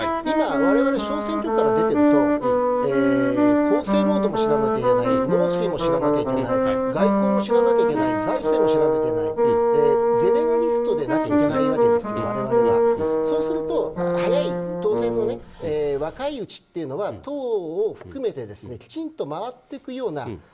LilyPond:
\new Staff \with { instrumentName = "bassoon" } { \time 4/4 \tempo 4 = 125 e'8 dis'8 cis'4 gis4 a4 | d'4 b4 cis'4 d'4 | g4 a4 b8 c'8 f4 | e8 d8 c8 c'4 g4 ais8~ |
ais8 dis'4 dis2 ais8~ | ais2. dis'8 d'8 | c'8 ais8 gis4 ais4 dis4~ | dis4 f2 ais,4 | }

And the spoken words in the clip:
今、我々小選挙区から出てると、えー厚生労働も知らなきゃいけない、農水も知らなきゃいけない、うん。はい。外交も知らなきゃいけない、財政も知らなきゃいけない、えーゼネラリストでなきゃいけないわけですよ、我々は。そうすると、早い当選のね、えー若いうちっていうのは、党を含めてですね、きちんと回っていくような、